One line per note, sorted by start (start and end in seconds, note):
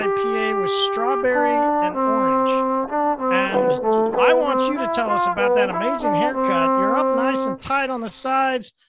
0.00 1.26 G4
1.33 1.93 D4
1.93 2.88 C4
2.88 3.18 D4
3.18 3.49 C4
3.51 3.81 B3
3.81 4.13 A3
4.14 4.44 B3
4.44 4.75 C4
4.75 5.06 E4
5.08 5.36 F4
5.36 5.68 B3
5.72 6.01 E4
6.01 6.32 D4
6.32 7.58 C4